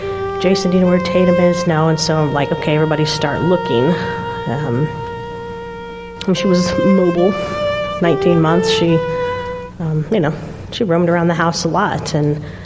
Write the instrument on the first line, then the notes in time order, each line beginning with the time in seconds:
violin
0.00 G4
0.84 C5
1.68 A#4
6.33 C5
7.17 D5
8.02 G4
8.45 A4
8.87 B4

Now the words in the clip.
Jason, do you know where Tatum is? No. And so I'm like, okay, everybody start looking. Um, she was mobile, 19 months. She, um, you know, she roamed around the house a lot and,